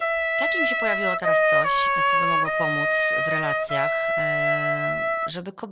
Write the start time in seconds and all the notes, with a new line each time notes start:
0.00 E5
1.23 D#5
1.63 C#5
2.45 D#5
3.69 E5